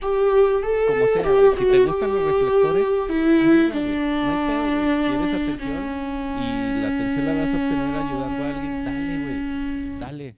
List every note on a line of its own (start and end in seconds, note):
0.01 0.62 G4
0.62 1.23 A4
1.23 1.54 G4
1.57 1.87 F#4
1.87 3.09 G4
3.09 3.71 E4
3.72 5.58 D4
5.59 10.05 C#4